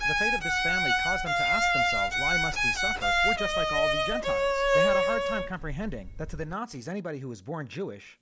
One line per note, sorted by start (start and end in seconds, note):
0.00 0.40 G#5
0.40 1.26 F#5
1.26 2.10 F5
2.10 2.53 F#5
2.55 2.75 G#5
2.75 2.97 F#5
3.01 3.37 F5
3.37 4.22 D#5
4.23 5.50 C#5